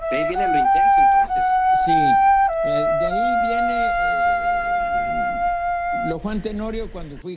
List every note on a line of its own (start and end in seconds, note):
0.00 0.31 E5
0.33 0.64 F#5
0.64 1.25 G5
1.27 1.87 F#5
1.87 2.48 G5
2.48 3.09 E5
3.09 6.19 F5